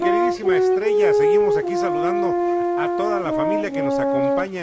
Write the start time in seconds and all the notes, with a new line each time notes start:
0.00 F4
0.42 F#4
0.81 G#4
1.62 F4
3.24 D#4
3.65 C#4